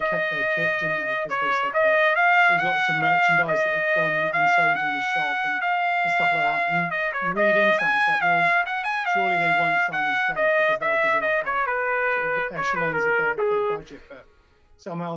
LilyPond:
\new Staff \with { instrumentName = "trumpet" } { \time 4/4 \tempo 4 = 139 dis''2. cis''4 | dis''4 f''4 fis''4 f''4 | dis''2 f''4 fis''4~ | fis''4 f''2. |
dis''8 cis''8 dis''4 gis''4 f''4 | fis''8 gis''8 f''2 fis''4 | dis''4 e''4 dis''8 cis''8 b'4~ | b'4 cis''8 b'8 ais'4 gis'4 | }